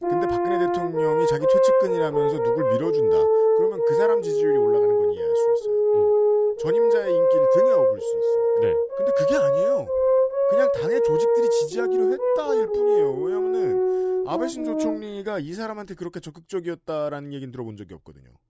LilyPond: \new Staff \with { instrumentName = "horn" } { \time 4/4 \tempo 4 = 128 f'2 ais'4 c''4 | ais'8 a'8 ais'8 c''8 a'2 | ais'4 gis'2 ais'4 | gis'2 ais'4 c''4~ |
c''4 ais'2 cis''4~ | cis''4 c''4 cis''4 ais'4~ | ais'4 fis'4 b'8 a'8 gis'4 | fis'2~ fis'8 e'8 dis'4 | }